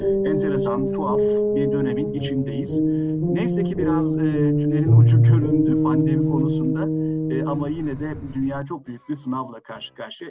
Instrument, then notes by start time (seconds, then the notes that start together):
tuba
0.00 G3
1.06 G#3
2.15 C#3
2.68 D#3
3.20 F3
3.78 D#3
4.31 D3
4.86 A#2
5.43 D#3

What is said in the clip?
enteresan, tuhaf bir dönemin içindeyiz. Neyse ki biraz e, tünelin ucu göründü pandemi konusunda e, ama yine de dünya çok büyük bir sınavla karşı karşıya.